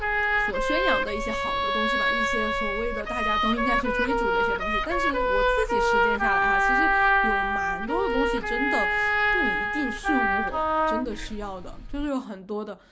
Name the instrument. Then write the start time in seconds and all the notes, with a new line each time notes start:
oboe
0.00 G#4
0.53 C5
1.06 C#5
3.05 D#5
3.56 C#5
3.84 B4
4.08 A#4
4.59 D#5
4.89 C#5
5.13 B4
5.68 A#4
6.18 G4
7.88 A#4
8.42 G#4
10.03 G4
10.51 D#4